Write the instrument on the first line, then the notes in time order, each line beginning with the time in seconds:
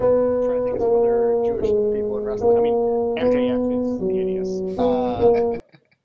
tuba
0.00 B3
0.79 A#3
1.60 G#3
2.40 A#3
3.19 B3
3.99 F#3
4.77 B3
5.19 A#3